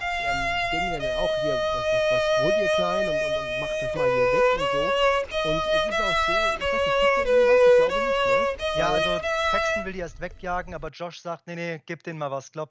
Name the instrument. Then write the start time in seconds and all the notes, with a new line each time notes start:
violin
0.00 F5
0.99 D#5
3.96 B4
4.57 C#5
5.30 D#5
5.91 E5
6.60 C#5
7.25 B4
7.89 C#5
8.59 D#5
9.22 E5